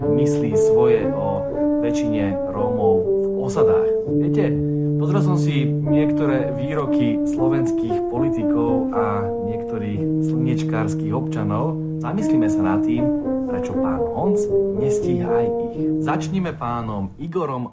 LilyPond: \new Staff \with { instrumentName = "tuba" } { \time 4/4 \tempo 4 = 118 d4 a4 cis'4 d'4~ | d'8 cis'8 b8 a8 g4 a4 | d2.~ d8 d'8~ | d'8 cis'4 d'4 e'4 f'8 |
e'8 d'8 c'8 ais2 dis8~ | dis1 | dis'4. d'8 c'8 b8 c'8 ais8 | gis8 g8 gis8 f8 ais4 dis4 | }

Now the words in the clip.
myslí svoje o väčšine Rómov v osadách. Viete, pozrel som si niektoré výroky slovenských politikov a niektorých slnečkárskych občanov. Zamyslíme sa nad tým, prečo pán Honc nestíha aj ich. Začnime pánom Igorom